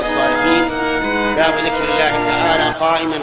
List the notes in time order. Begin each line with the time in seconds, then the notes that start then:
0.00 B3 D#4 G#4 D#5
0.34 F5
0.67 A#3 A#4 F#5
1.02 G#3 B4
1.38 A#3 G#4 F5
1.71 B4
2.07 A#2 D4 A#4
2.42 G#4